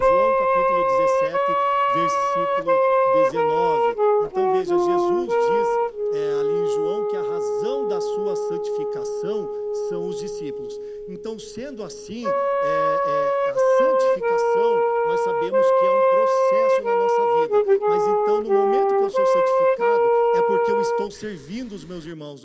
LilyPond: \new Staff \with { instrumentName = "saxophone" } { \time 4/4 \tempo 4 = 91 c''2 cis''2 | c''4 ais'4 gis'8 fis'8 f'4 | ais'4 gis'2.~ | gis'1~ |
gis'2~ gis'8 cis''4.~ | cis''8 c''4 ais'2 c''8~ | c''4. ais'4 gis'16 g'16 gis'4 | g'4 c''4 ais'2 | }